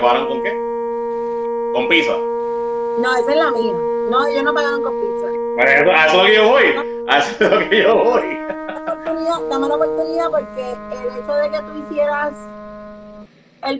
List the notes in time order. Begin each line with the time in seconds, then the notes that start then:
0.00 A#3
7.38 D#4
9.34 D#3
10.35 G#3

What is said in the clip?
pagaron con qué? Con pizza. no, esa es la mía. No, ellos no pagaron con pizza. Bueno, eso- a eso es lo que yo voy. A eso es lo que yo voy. oportunidad, dame la oportunidad porque el hecho de que tú hicieras el